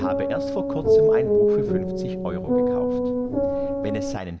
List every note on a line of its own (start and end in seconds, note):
0.00 0.83 C#4
0.84 1.24 A3
1.24 1.66 G#3
1.67 2.47 F#3
2.47 3.30 B3
3.33 4.16 C#4